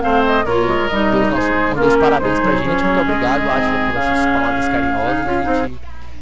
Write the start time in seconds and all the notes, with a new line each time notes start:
0.00 A3 C4 C5 F5
0.25 D#5
0.44 A#3 F4 A#4 C#5
0.67 G#3
0.87 G3 D#4 D#5
1.32 G#3 G#4 C5
1.75 A#3 C#4 F4 A#4
1.98 G4
2.18 G#3 D#4 G#4 C5
2.42 F#3
2.59 F3 C#4 C#5
2.81 F#3
3.06 G#3 D#5
3.50 G#2 C4
3.93 C#3 C#4 F5
5.02 D#4
5.23 C#4 F4
5.41 C4 D#4